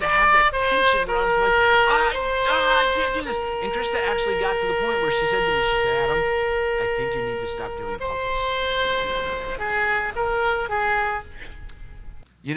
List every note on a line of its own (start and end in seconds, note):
0.00 0.52 D5
0.52 1.06 C5
1.07 2.13 A#4
2.13 3.21 C5
3.25 7.98 A#4
8.00 9.58 C5
9.58 10.12 G#4
10.15 10.69 A#4
10.69 11.23 G#4